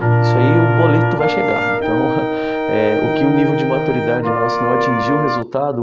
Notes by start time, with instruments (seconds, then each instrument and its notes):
0.00 tuba A#2, trombone D4, horn F4, trumpet A#4
1.17 tuba A#3, horn A#4, trumpet F5
1.80 tuba D#4, trombone D#4, trumpet G5
3.04 tuba D#3
4.22 tuba A#3, trombone F4, trumpet D5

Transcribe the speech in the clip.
Isso aí o boleto vai chegar. Então, é, o que o nível de maturidade nosso não atingiu o resultado,